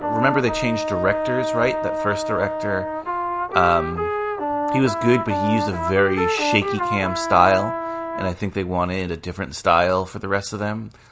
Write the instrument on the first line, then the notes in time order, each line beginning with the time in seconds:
trombone
0.00 D4
0.47 D#4
3.05 F4
3.51 G4
3.96 G#4
4.39 D4
4.85 E4
5.27 D4
5.72 E4
5.95 G4
6.16 A4
6.38 D4
6.60 G4
6.78 F4
7.02 E4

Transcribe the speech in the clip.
Remember, they changed directors, right? That first director, um, he was good, but he used a very shaky cam style, and I think they wanted a different style for the rest of them,